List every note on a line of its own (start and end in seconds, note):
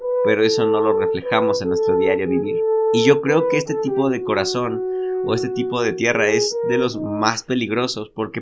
0.00 0.38 B4
0.38 1.19 A4
1.22 1.61 B4
1.61 2.22 A4
2.23 2.43 G#4
2.43 3.24 A4
3.24 3.65 B4
3.66 3.87 A4
3.87 4.04 G4
4.04 6.09 F#4
6.10 6.50 G#4
6.50 6.91 A#4
6.91 7.32 D#4